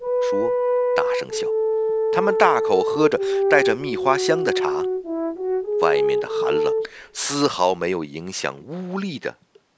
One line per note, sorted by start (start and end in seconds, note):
0.00 1.25 B4
1.28 3.15 A4
3.15 3.78 G4
3.79 5.04 F#4
5.04 5.35 E4
5.35 5.63 F#4
5.63 6.26 G#4
6.26 6.88 A4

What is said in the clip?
说，大声笑，他们大口喝着带着蜜花香的茶。外面的寒冷丝毫没有影响屋里的